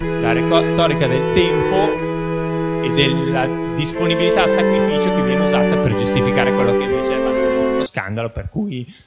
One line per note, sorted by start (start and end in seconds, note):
0.00 1.46 E3
0.00 0.96 E4
0.00 1.00 G#4
0.00 3.93 B4
0.98 1.97 F#4
0.98 1.98 A4
1.48 1.95 D#3
1.95 3.92 E3
1.95 4.92 E4
1.95 3.94 G#4
3.93 4.42 A3
3.93 5.90 A4
3.93 4.89 C5
4.43 4.92 G3
4.89 5.90 F#3
4.89 6.88 D4
4.89 5.87 D5
5.90 6.88 G3
5.90 7.36 G4
5.90 6.89 B4
6.89 7.86 A3
6.89 7.86 C4
6.89 7.86 C5
7.36 7.85 F#4